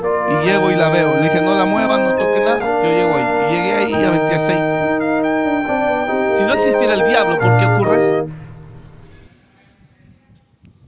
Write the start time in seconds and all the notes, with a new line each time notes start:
0.00 A#3 F4 A#4 D5
0.42 D#3 D#4 G5
1.29 D#4
1.74 C4 C5
2.17 G#3 G#5
2.60 A#3 D4 A#4 F5
3.89 D#3 D#4 G5
4.80 D#4
5.00 F5
5.23 G5
5.44 D4
5.66 C4 D4 D5
5.87 B3
6.06 C4 D#4 G4
6.28 A#3
6.52 G#3 C5 A#5
6.73 G5
6.86 G#5
6.97 A#3 A#4 G5
7.39 A#2 D4 F5
7.63 G#4
7.82 D#3 A#3 G4 D#5